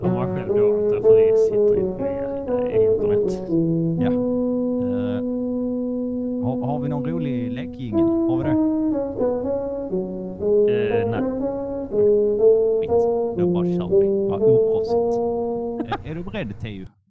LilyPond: \new Staff \with { instrumentName = "tuba" } { \time 4/4 \tempo 4 = 121 fis4 gis4 a4 gis8 fis8 | cis'4 b8 a8 gis8 fis8 e4 | b1~ | b1 |
e'4 dis'4 cis'8 b8 cis'4 | fis4 gis4 ais8 c'8 cis'4 | gis4 a4 ais4 f4 | g4 a4 ais2 | }